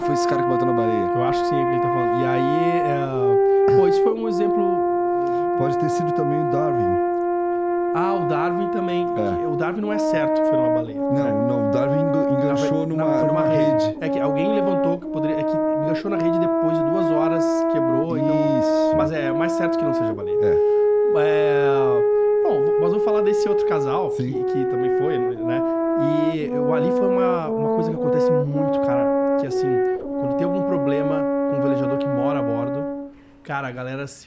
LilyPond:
\new Staff \with { instrumentName = "horn" } { \time 4/4 \tempo 4 = 58 f'2. g'4 | f'1~ | f'4. dis'4 cis'4.~ | cis'8 dis'4 cis'4 dis'4 e'8~ |
e'4. dis'4 e'4 gis'8~ | gis'2.~ gis'8 fis'8~ | fis'8 e'4 b4 a8 b8 cis'8~ | cis'8 fis'8 cis'2. | }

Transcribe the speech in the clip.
foi esse cara que bateu na baleia. Eu acho que sim, é o que ele tá falando. E aí, é... pô, isso foi um exemplo. Pode ter sido também o Darwin. Ah, o Darwin também. É. O Darwin não é certo que foi numa baleia. Não, né? não, o Darwin enga- enganchou Na- numa, foi numa rede. É que alguém levantou que poderia. É que enganchou na rede depois de duas horas, quebrou. Então, Isso. mas é mais certo que não seja baleia. É. É, Bom, mas vou falar desse outro casal que, que também foi, né? E o ali foi uma, uma coisa que acontece muito, cara. Que assim, quando tem algum problema com o velejador que mora a bordo, cara, a galera se